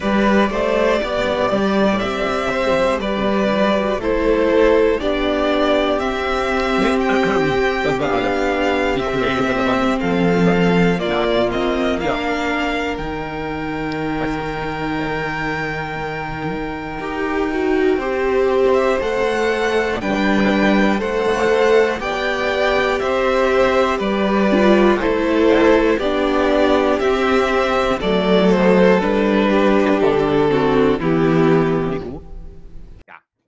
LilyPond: <<
  \new Staff \with { instrumentName = "violin" } { \time 4/4 \tempo 4 = 60 d''2 e''4 d''4 | c''4 d''4 e''4 g''4 | f''4 e''4 f''4 d''8 dis''8 | f''4 g''2.~ |
g''2~ g''8. e''16 fis''4 | g''4 fis''4 g''4 e''4 | d''4 c''4 d''4 e''4 | d''8 c''8 b'4 a'4 g'4 | }
  \new Staff \with { instrumentName = "violin" } { \time 4/4 b'8 c''8 d''4. c''8 b'4 | a'4 g'2.~ | g'2 a'4 f'4 | ais'1~ |
ais'2 c''2 | b'4 c''4 d''4 c''4 | b'4 a'4 g'2 | a'4. g'4 fis'8 e'4 | }
  \new Staff \with { instrumentName = "viola" } { \time 4/4 g'2.~ g'8. fis'16 | e'4 d'4 c'2 | d'4 c'2 ais8 c'8 | d'4 dis'2.~ |
dis'4 g'8 fis'8 g'4 a'4 | d'4 a'4 g'2~ | g'8 f'8 e'4 d'4 c'4 | a4 d'4. c'8 b4 | }
  \new Staff \with { instrumentName = "cello" } { \time 4/4 g8 a8 b8 g8 c'4 g4 | a4 b4 c'2 | b4 c'4 f4 ais4~ | ais4 dis2.~ |
dis4 dis'4 c'4 a4 | g4 a4 b4 c'4 | g4 a4 b4 c'4 | fis4 g4 d4 e4 | }
>>